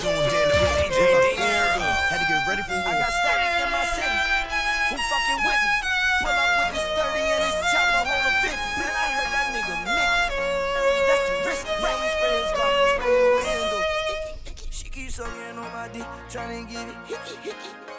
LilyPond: \new Staff \with { instrumentName = "violin" } { \time 4/4 \tempo 4 = 134 d''2 c''4 f''4 | g''2 f''2~ | f''4 g''4 gis''4 ais''4 | gis''4 fis''4 f''4 dis''4~ |
dis''4 f''4 g''4 gis''4~ | gis''2 f''4 cis''4~ | cis''2 dis''2 | cis''4 b'4 dis''2 | }